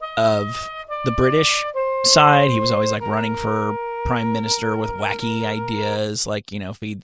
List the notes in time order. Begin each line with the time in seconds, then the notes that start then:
0.00 D#5
0.87 D5
1.73 C5
2.98 A#4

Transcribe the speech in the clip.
of the British side. He was always like running for prime minister with wacky ideas like you know feed